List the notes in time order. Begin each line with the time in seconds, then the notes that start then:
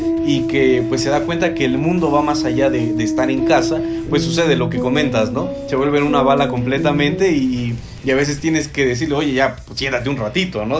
0.00 E4
2.02 D#4
3.37 E4
4.07 E3
4.73 B3
5.39 C#4
6.07 B3
6.74 E3
7.06 F#3